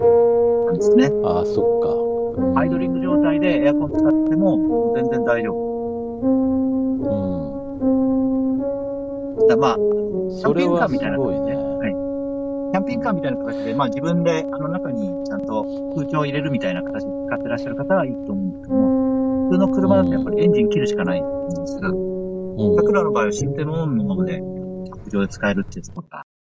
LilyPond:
\new Staff \with { instrumentName = "tuba" } { \time 4/4 \tempo 4 = 77 ais4 gis4 ais4 c'4 | d'4 dis'4 ais2 | c'4 cis'4 c'4 cis'4 | a8 gis8 fis4 cis'2~ |
cis'1~ | cis'1 | c'2 gis4 cis'4 | fis4 gis4 cis4 fis4 | }